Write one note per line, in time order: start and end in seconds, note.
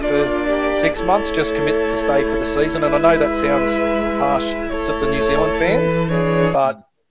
0.00 0.95 A#3
0.00 0.95 D4
0.00 0.47 F4
0.00 0.94 D5
0.47 0.92 G4
0.92 2.83 A3
0.92 6.08 E4
0.92 2.80 A4
0.92 2.84 C#5
2.80 4.71 G#3
2.80 4.67 B4
2.80 4.69 E5
4.69 5.64 A3
4.69 6.10 A4
4.69 5.63 C#5
5.64 6.55 E3
5.64 6.08 B4
6.08 6.55 D4
6.08 6.55 G#4
6.08 6.55 C#5